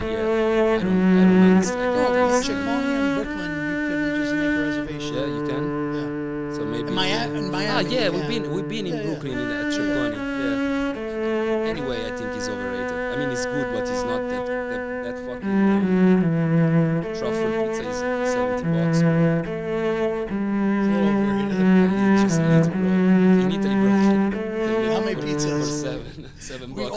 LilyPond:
\new Staff \with { instrumentName = "cello" } { \time 4/4 \tempo 4 = 74 a4 fis4 b4 cis'4 | d'2 d2~ | d2.~ d8 d'8~ | d'8 cis'4 a4 b4.~ |
b2. g8 fis8 | e4 a4 b4 e4 | a4 g4. fis8 g8 e8 | fis4 g4 a4 d4 | }